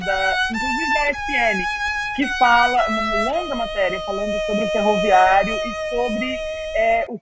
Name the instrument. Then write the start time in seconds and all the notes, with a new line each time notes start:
violin
0.00 F#5
0.53 A5
1.12 G#5
2.21 F#5
2.77 E5
3.32 D#5